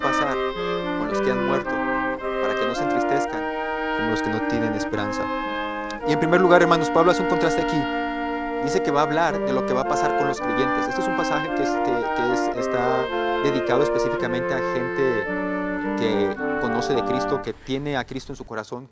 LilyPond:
<<
  \new Staff \with { instrumentName = "flute" } { \time 4/4 \tempo 4 = 110 dis''4 d''2 c''4 | dis''4 f''4 g''2~ | g''4 gis''2 f''4~ | f''1~ |
f''4 d''4 f''4 g''4~ | g''4 f''4 g''8 f''8 dis''4 | f''8 dis''8 d''4 c''2 | d''4 ais'4 a'8 g'4. | }
  \new Staff \with { instrumentName = "oboe" } { \time 4/4 d''8 c''4. b'4 g'4 | c''4. ais'2~ ais'8~ | ais'4 c''2 ais'4~ | ais'1~ |
ais'2 c''4 d''4 | c''4. ais'4. c''4~ | c''4. ais'8 a'2~ | a'4. g'8 fis'4 d'4 | }
  \new Staff \with { instrumentName = "clarinet" } { \time 4/4 dis'8 g'8 gis'8 d'8 g'8 f'8 dis'4 | g'4 f'4 dis'2~ | dis'2. d'4~ | d'1~ |
d'4 g'4 f'4 d'4 | dis'4 f'4 dis'8 f'8 g'4 | f'1 | d'2 c'8 ais4. | }
  \new Staff \with { instrumentName = "bassoon" } { \time 4/4 c'4 f4 g4 c4 | c'4 d'4 dis'2 | d'4 c'4 gis4 ais4~ | ais1~ |
ais4 g4 a4 b4 | c'4 d'4 dis'8 d'8 c'8 ais8 | a4 ais4 f2 | fis4 g4 d4 g,4 | }
>>